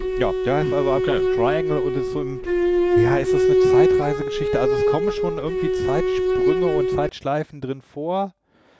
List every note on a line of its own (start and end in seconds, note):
0.00 2.42 F#4
2.45 3.24 F4
3.24 4.02 F#4
4.02 5.44 G#4
5.47 7.09 F#4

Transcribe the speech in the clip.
ja, der heißt Hm, also einfach okay. Triangle und ist so im, ja, ist das eine Zeitreisegeschichte? Also es kommen schon irgendwie Zeitsprünge und Zeitschleifen drin vor,